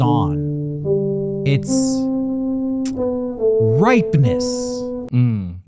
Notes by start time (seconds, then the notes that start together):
0.00 D3
0.84 G3
1.67 C4
2.96 B3
3.38 A3
4.23 B3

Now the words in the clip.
on, its ripeness Mm.